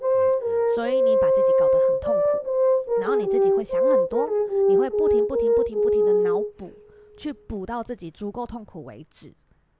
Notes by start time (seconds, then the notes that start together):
0.00 C5
0.41 A#4
0.83 C5
2.03 D5
2.44 C5
2.87 A#4
3.04 G#4
3.23 G4
3.69 C5
4.11 A#4
4.27 G#4
4.48 G4
4.89 G#4
5.31 A#4
5.71 G#4